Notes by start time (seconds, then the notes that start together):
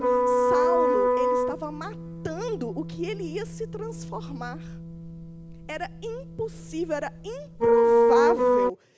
0.00 B3
1.51 E3
7.60 A#3
8.36 B3